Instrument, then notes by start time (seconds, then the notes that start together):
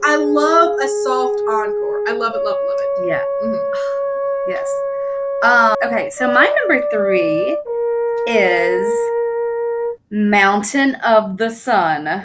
horn
0.00 G#4
2.29 C#5
6.16 D5
7.65 A#4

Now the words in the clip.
I love a soft encore. I love it, love it, love it. Yeah. Mhm. Yes. Um, okay, so my number three is Mountain of the Sun.